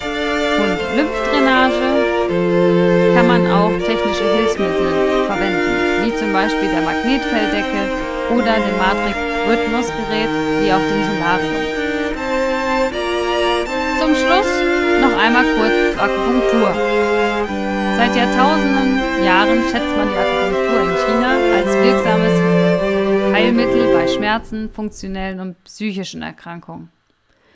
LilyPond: <<
  \new Staff \with { instrumentName = "violin" } { \time 4/4 \tempo 4 = 79 f''4. e''8 d''4 c''4~ | c''4 d''4 dis''4 f''4 | g''2. f''4~ | f''4 g''2. |
a''4 ais''4 a''8 g''8 f''4 | g''4 dis''4 f''4 g''4~ | g''2~ g''8 f''8 e''4 | f''8 e''8 d''2 c''4 | }
  \new Staff \with { instrumentName = "violin" } { \time 4/4 d''4 c''4. ais'8 a'4~ | a'4 ais'8 a'8 g'4 ais'4~ | ais'2 c''2 | ais'1 |
c''4 d''4 c''4. ais'8~ | ais'4 c''2 b'4~ | b'4 c''4 d''4 c''4~ | c''2~ c''8 b'8 g'4 | }
  \new Staff \with { instrumentName = "viola" } { \time 4/4 a'4. g'8 f'2~ | f'2 dis'4 f'4 | dis'1 | d'4 dis'2.~ |
dis'4 f'4 dis'4 f'4 | dis'8 f'8 g'4 gis'4 d'4~ | d'4 e'4 d'8 g'4. | f'8 g'8 a'4 g'8. f'16 e'4 | }
  \new Staff \with { instrumentName = "cello" } { \time 4/4 d'4 a4 ais4 f4~ | f4 ais4 c'4 d'4 | dis'4. d'8 c'8 ais8 gis4 | ais4 dis2 dis'8 d'8 |
c'4 ais4 c'4 d'4 | dis'8 d'8 c'8 ais8 gis4 g4~ | g4 c'4 b4 c'8 b8 | a8 g8 f4 g4 c4 | }
>>